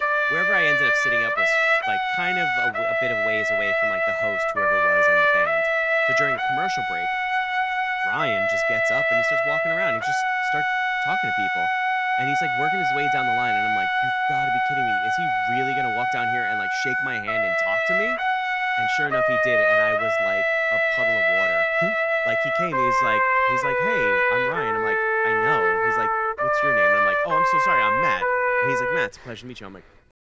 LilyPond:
\new Staff \with { instrumentName = "trumpet" } { \time 4/4 \tempo 4 = 66 d''4. e''8 fis''4 e''4~ | e''4 d''4 e''4 fis''4~ | fis''4 e''2 fis''4~ | fis''1~ |
fis''2. e''4 | fis''4 dis''4 e''2~ | e''4 c''4 b'4 a'4~ | a'4 d''4 c''4 b'4 | }